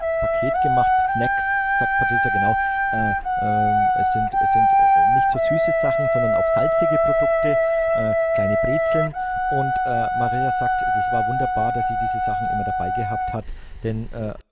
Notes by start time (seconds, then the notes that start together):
0.00 E5
0.53 F#5
1.07 G5
3.22 F#5
4.30 G5
5.34 E5
9.12 F#5